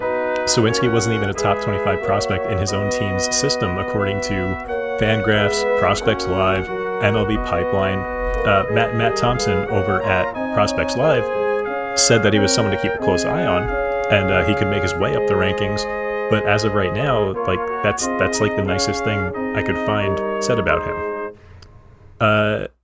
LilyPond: <<
  \new Staff \with { instrumentName = "trumpet" } { \time 4/4 \tempo 4 = 90 b'4 cis''16 fis''8. e''2 | dis''2 e''4 fis''4 | e''4 fis''2 dis''4~ | dis''2 f''8 fis''8 ais''8 gis''8~ |
gis''4. f''4 g''4 gis''8 | fis''8 f''2 dis''4.~ | dis''2 cis''4 dis''4 | f''4 dis''4 cis''4 c''4 | }
  \new Staff \with { instrumentName = "horn" } { \time 4/4 fis'2 b'4 cis''4 | b'2. cis''4 | b'4 fis'4 ais'4 b'4~ | b'4. ais'8 b'8 cis''4 dis''8 |
cis''8 c''4 cis''2 dis''8~ | dis''8 cis''2 c''4.~ | c''2 ais'4 gis'4~ | gis'2 ais'4 gis'4 | }
  \new Staff \with { instrumentName = "trombone" } { \time 4/4 dis'4 cis'4 gis'4 fis'4~ | fis'1 | b4 cis'4 fis'2~ | fis'4 gis'4. fis'8 f'8 dis'8~ |
dis'8 gis'2 ais'4 gis'8~ | gis'1~ | gis'2 f'8 fis'8 f'8 dis'8 | cis'4 dis'2. | }
  \new Staff \with { instrumentName = "tuba" } { \time 4/4 b4 ais4 gis4 ais4 | b2. ais4 | gis4 ais4 fis4 b4~ | b8 ais8 gis8 g8 gis8 ais4 c'8~ |
c'8 ais8 gis8 cis'4 c'8 ais8 c'8~ | c'8 cis'4 cis4 gis4.~ | gis2 ais4 c'4 | cis'4 c'4 g4 gis4 | }
>>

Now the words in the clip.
Suwinski wasn't even a top 25 prospect in his own team's system, according to Fangraphs, Prospects Live, MLB Pipeline. Uh, Matt Matt Thompson over at Prospects Live said that he was someone to keep a close eye on, and uh, he could make his way up the rankings. But as of right now, like that's that's like the nicest thing I could find said about him. Uh,